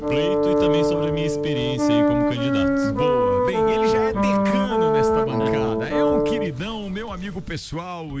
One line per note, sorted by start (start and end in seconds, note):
0.00 1.76 D3
1.76 2.34 D4
2.34 2.93 C#4
2.95 3.51 B3
3.51 4.10 A3
4.14 4.68 G3
4.68 5.27 A3
5.27 5.86 A2
5.89 6.47 D3